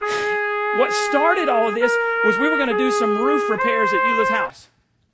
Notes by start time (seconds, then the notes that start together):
0.01 G#4
1.80 A#4
2.70 G#4
3.57 C5